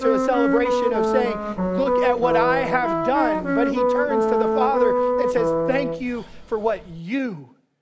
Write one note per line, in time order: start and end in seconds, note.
0.00 0.30 C4
0.30 0.61 C#4
0.62 0.91 B3
0.91 1.23 A3
1.23 1.54 G#3
1.56 1.83 F#3
1.83 2.15 B3
2.21 2.81 E3
2.81 3.12 E4
3.12 3.42 D#4
3.42 3.73 C#4
3.73 4.04 B3
4.08 4.70 A3
4.70 5.33 B3
5.35 5.98 E3